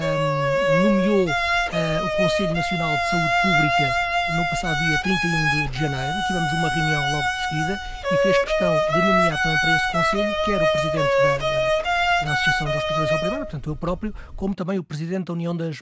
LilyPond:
\new Staff \with { instrumentName = "violin" } { \time 4/4 \tempo 4 = 142 cis''2. f''4 | dis''2 f''2~ | f''2. fis''4 | gis''4. fis''2~ fis''8~ |
fis''2. cis''4 | dis''4 e''4 fis''4. e''8 | dis''2 cis''4 dis''4 | f''4 fis''4 dis''2 | }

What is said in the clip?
um, nomeou uh, o Conselho Nacional de Saúde Pública no passado dia 31 de, de janeiro e tivemos uma reunião logo de seguida e fez questão de nomear também para esse Conselho, quer o presidente da, da, da Associação de Hospitalização Privada, portanto eu próprio, como também o presidente da União das